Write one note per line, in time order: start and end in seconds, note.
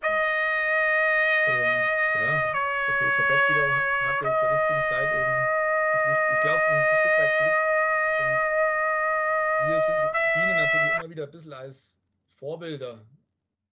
0.02 2.54 D#5
2.54 4.23 C#5
4.23 10.13 D#5
10.13 10.98 E5